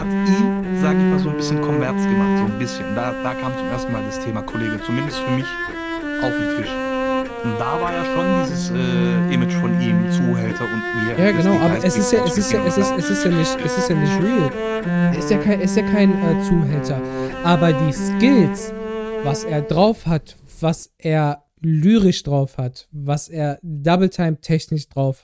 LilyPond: \new Staff \with { instrumentName = "cello" } { \time 4/4 \tempo 4 = 97 g4 fis4 d4 g4 | c'2.~ c'16 d'8 e'16~ | e'16 c'8 f'8 e'8 d'4 c'4 ais16~ | ais8. c'4 f2~ f16~ |
f4 f'4 e'4 b4 | c'4 d'8 c'8 b8 g8 c'8 a8 | f8 d8 g2 c4 | c'4 g4 a2 | }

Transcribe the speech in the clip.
hat ihn, sage ich mal, so ein bisschen Kommerz gemacht, so ein bisschen. Da, da kam zum ersten Mal das Thema Kollege, zumindest für mich, auf den Tisch. Und da war ja schon dieses äh, Image von ihm, Zuhälter und wie er Ja, das genau, aber es ist ja, es ist ja, es ist, es ist ja nicht, es ist ja nicht real. Er ist ja kein, ist ja kein äh, Zuhälter. Aber die Skills, was er drauf hat, was er lyrisch drauf hat, was er Double Time technisch drauf